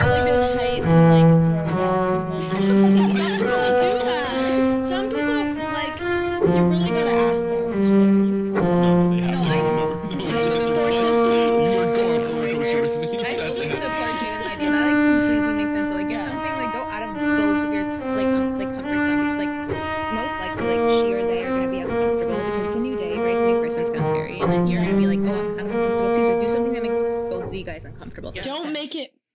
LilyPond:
\new Staff \with { instrumentName = "double bass" } { \time 4/4 \tempo 4 = 70 b4 e4 fis4 g4 | b4 c'4 d'8 dis'8 f'8 f8 | ais4 g4 f4 dis4 | ais1 |
dis'4 d'2 dis'4 | d'4 c'4 d'4 dis'4 | ais4 c'8 ais8 gis4 ais4 | dis8 f8 g8 gis8 ais2 | }